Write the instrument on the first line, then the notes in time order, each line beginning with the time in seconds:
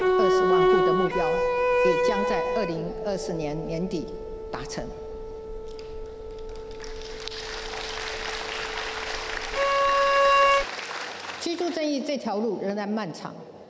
violin
0.00 F#4
1.11 B4
2.73 A4
9.54 C#5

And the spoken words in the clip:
二十万户的目标，也将在二零二四年年底达成。居住正义这条路仍然漫长，